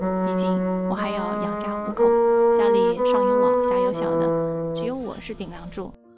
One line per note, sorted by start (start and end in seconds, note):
0.00 0.95 F#3
0.95 1.94 G#3
1.97 2.95 A#3
2.95 3.92 B3
3.92 4.90 E3